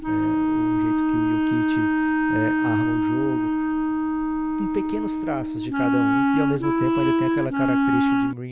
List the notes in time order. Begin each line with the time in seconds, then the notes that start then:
0.00 D#4
5.70 C#4
6.59 E4
7.48 C#4